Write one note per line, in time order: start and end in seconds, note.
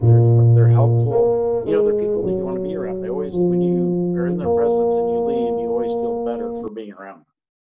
0.01 1.10 A#2
1.10 1.65 A#3
1.65 2.21 G#3
2.23 3.32 F#3
3.32 4.43 F3
4.43 6.66 A#3